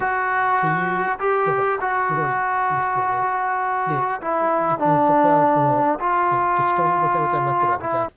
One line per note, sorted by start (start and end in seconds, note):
0.00 1.18 F#4
1.19 1.79 G4
1.80 4.20 F#4
4.21 4.78 E4
4.78 5.98 D4
5.99 7.79 F4
7.80 8.09 E4